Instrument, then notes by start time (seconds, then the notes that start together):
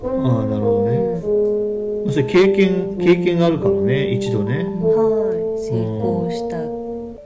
tuba
0.02 C4
0.61 A#3
1.21 G#3
2.40 G3
2.97 F3
3.61 G3
4.80 A3
5.99 A#3